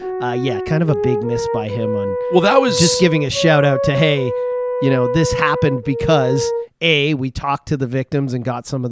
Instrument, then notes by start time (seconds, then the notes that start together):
horn
0.00 F#4
0.84 G#4
1.22 A#4
1.67 B4
3.32 C#5
4.16 B4
5.83 A#4